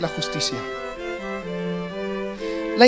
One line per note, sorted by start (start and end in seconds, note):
0.00 0.48 B3
0.00 0.94 G4
0.00 0.48 D5
0.00 0.50 G5
0.48 0.72 C4
0.48 1.90 C5
0.48 0.98 E5
0.72 0.96 B3
0.96 1.17 A3
0.96 1.19 F4
0.96 1.19 F5
1.17 1.41 G3
1.17 1.41 G4
1.17 1.43 E5
1.41 1.89 F3
1.41 1.88 A4
1.41 2.37 D5
1.88 2.37 G3
1.88 2.36 G4
1.88 2.38 B4
2.37 2.82 A3
2.37 2.82 E4
2.37 2.82 A4
2.37 2.82 C5